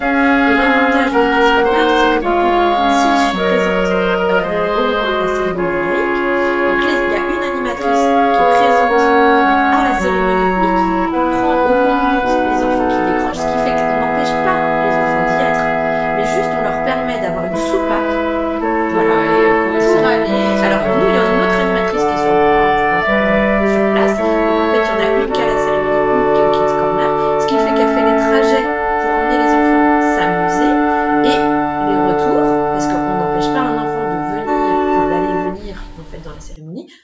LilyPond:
<<
  \new Staff \with { instrumentName = "flute" } { \time 4/4 \tempo 4 = 54 f''4 fis''4 f''4 dis''4~ | dis''4 cis''2 f''4 | fis''4 ais''4 fis''2 | e''1~ |
e''8. cis''4 e''2 fis''16~ | fis''8. e''2 d''4~ d''16~ | d''8. e''4 fis''2~ fis''16~ | fis''2. a''4 | }
  \new Staff \with { instrumentName = "oboe" } { \time 4/4 gis'4 ais'8 c''8 cis''4. c''16 ais'16 | c''4 gis'2 cis''4~ | cis''2 b'4. a'8 | gis'2.~ gis'8. b'16~ |
b'8. a'4. b'8 cis''4 d''16~ | d''4.~ d''16 cis''4 a'4~ a'16~ | a'1~ | a'1 | }
  \new Staff \with { instrumentName = "clarinet" } { \time 4/4 cis'4. dis'8 f'8 cis'8 ais'4 | gis'8 fis'8 f'2 gis'4 | cis'4 fis'8 e'4 cis'8 dis'4 | b2.~ b8. e'16~ |
e'2~ e'8. a'4~ a'16~ | a'8. b'8 g'8 e'8 a'16 g'16 fis'4~ fis'16~ | fis'8. cis'4 d'2~ d'16~ | d'2. fis'4 | }
  \new Staff \with { instrumentName = "bassoon" } { \time 4/4 cis'8 c'8 ais4 gis4 fis4 | gis4 cis2 cis'8 b8 | ais8 gis8 fis4 b4 b,4 | e2.~ e8. gis16~ |
gis8. a4. g8 fis4 d16~ | d8. g4 a4 d4~ d16~ | d8. a4 d'2~ d'16 | d2. d'4 | }
>>